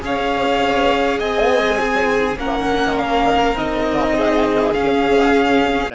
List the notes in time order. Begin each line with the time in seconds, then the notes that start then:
0.00 C#4 G#4 C#5 F5
1.18 C4 D#5 G#5
1.79 G#4
2.36 A#3 C#4 A#4 F#5
2.98 F5
3.53 C4 D#4 D#5
4.15 G#4
4.73 C#4 F5